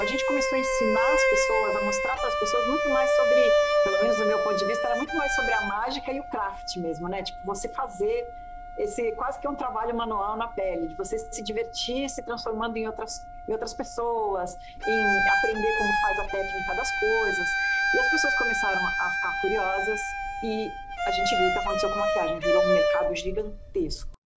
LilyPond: \new Staff \with { instrumentName = "violin" } { \time 4/4 \tempo 4 = 83 c''2. d''4~ | d''2. g''4 | f''1~ | f''1~ |
f''1~ | f''8 g''4 gis''4 g''4.~ | g''1~ | g''4 f''4 dis''4 d''4 | }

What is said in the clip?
A gente começou a ensinar as pessoas, a mostrar para as pessoas muito mais sobre, pelo menos do meu ponto de vista, era muito mais sobre a mágica e o craft mesmo, né? Tipo, você fazer esse quase que um trabalho manual na pele, de você se divertir se transformando em outras em outras pessoas, em aprender como faz a técnica das coisas. E as pessoas começaram a ficar curiosas e a gente viu o que aconteceu com a maquiagem, virou um mercado gigantesco.